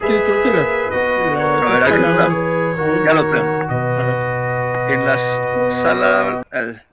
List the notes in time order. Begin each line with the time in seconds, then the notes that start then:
0.00 G#3 G#4 B4 E5
0.45 A#3
0.90 B3 F#4 D#5
1.37 A#4 C#5
1.83 E3 G#4 B4
2.29 B4 C#5
2.75 D#3 F#4 A#4
3.68 B2 B4 D#5
5.53 B3